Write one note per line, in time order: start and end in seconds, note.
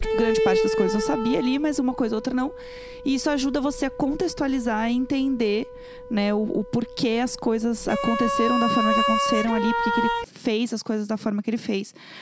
0.03 1.58 A4
1.58 7.88 B4
7.88 9.46 C#5
9.48 10.24 A#4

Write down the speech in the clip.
Tipo, grande parte das coisas eu sabia ali, mas uma coisa ou outra não. E isso ajuda você a contextualizar e entender, né, o, o porquê as coisas aconteceram da forma que aconteceram ali, porque que ele fez as coisas da forma que ele fez.